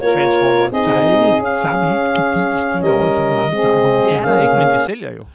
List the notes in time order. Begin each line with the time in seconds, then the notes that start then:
0.00 A#3 F4 A#4 C#5
0.69 C4 D#4 G#4 D#5
1.39 C#4 F5
2.81 G3 A#4 D#5
3.50 G#3 C4 G#4
4.18 A#3 C#4 F5